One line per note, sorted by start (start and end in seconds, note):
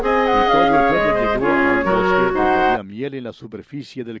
0.00 0.47 C4
0.00 1.38 G#4
0.00 0.71 D#5
0.00 0.25 G#5
0.25 0.48 F#5
0.47 0.93 C#4
0.47 0.92 F5
0.71 1.14 C#5
0.92 1.41 G#3
0.92 1.38 D#5
1.14 1.37 C5
1.40 1.84 C#4
1.40 1.83 F4
1.40 1.85 G#4
1.40 2.32 C#5
1.83 2.30 F#3
1.83 2.75 F#4
1.83 2.31 A#4
2.34 2.77 D#4
2.34 2.77 C5
2.34 2.77 F#5